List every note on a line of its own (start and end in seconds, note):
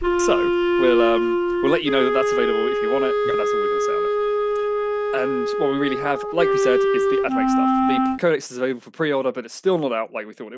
0.01 1.83 F4
1.83 6.36 G#4
6.36 7.26 G4
7.26 8.17 C4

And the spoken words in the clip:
so we'll um we'll let you know that that's available if you want it. Yep. But that's all we're going to say on it. And what we really have, like we said, is the AdMech stuff. The codex is available for pre-order, but it's still not out like we thought it